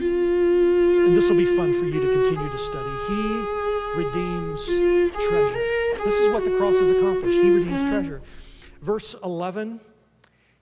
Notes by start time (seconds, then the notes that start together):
0.00 F4
1.91 F#4
2.35 G#4
4.67 F4
5.14 G#4
5.54 A#4
5.98 G#4
6.38 F#4
7.23 F4
7.68 C#4